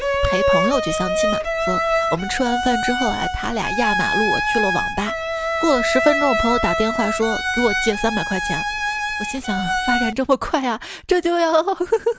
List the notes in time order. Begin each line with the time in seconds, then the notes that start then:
0.00 C#5
0.70 D#5
1.44 E5
2.19 F#5
3.61 G#5
5.05 E5
7.21 F#5
7.93 G#5
9.43 F#5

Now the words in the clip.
陪朋友去相亲嘛，说我们吃完饭之后啊，他俩压马路，我去了网吧。过了十分钟，我朋友打电话说给我借三百块钱，我心想发展这么快啊，这就要